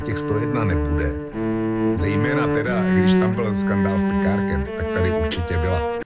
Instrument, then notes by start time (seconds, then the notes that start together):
cello
0.00 D3
1.32 A2
1.98 D3
2.66 F#3
3.34 G3
4.65 A3
5.34 A#3